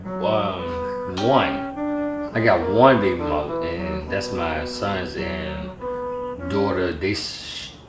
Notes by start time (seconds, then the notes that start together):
0.04 F#3
0.56 B3
1.15 C#4
1.75 D4
2.31 G#3
2.59 A#3
2.88 B3
3.17 D3
3.45 E3
3.77 F#3
4.04 B2
5.17 F#3
5.79 B3
6.37 C#4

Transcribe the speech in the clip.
um one. I got one baby mother, and that's my sons and daughter. They, sh-